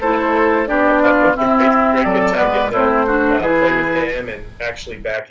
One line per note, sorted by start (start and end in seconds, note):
0.00 0.68 A3
0.00 0.66 E4
0.00 0.68 A4
0.00 0.67 C5
0.66 1.37 B3
0.66 1.34 D4
0.66 1.02 G4
0.66 1.35 D5
1.02 1.36 F4
1.34 2.34 C4
1.34 2.05 C4
1.34 2.03 E4
1.34 2.03 E5
2.03 2.39 F#3
2.03 2.37 A4
2.03 2.71 D5
2.34 2.72 G#3
2.34 2.68 B3
2.34 2.71 B4
2.71 3.38 A3
2.71 3.07 C4
2.71 3.05 E4
2.71 3.41 C5
3.06 3.41 D4
3.06 3.40 F#4
3.38 4.06 E3
3.38 4.12 E4
3.38 4.10 G#4
3.38 4.09 B4